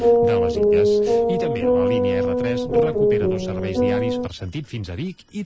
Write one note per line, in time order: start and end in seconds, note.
0.00 0.54 A#3
0.54 1.06 G#3
1.06 1.60 A#3
1.61 2.68 B3
2.71 2.93 A#3
2.93 3.20 G#3
3.21 3.75 F#3
3.75 4.27 B3